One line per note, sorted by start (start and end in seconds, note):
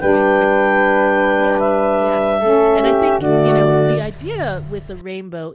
0.00 2.42 G3
0.00 2.40 D4
0.00 2.39 B4
0.00 1.59 G5
1.59 3.19 E5
2.39 3.19 A3
2.39 3.21 C#4
2.39 2.79 A4
2.81 3.20 G4
3.19 3.99 D3
3.19 4.01 A3
3.19 4.00 F#4
3.19 4.01 D5